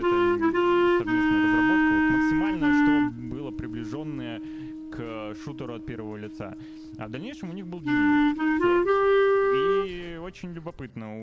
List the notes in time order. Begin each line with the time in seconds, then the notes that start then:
0.00 F4
0.38 E4
0.52 F4
1.04 D#4
2.58 D4
3.10 D#4
7.83 D4
8.35 D#4
8.59 F4
8.85 G4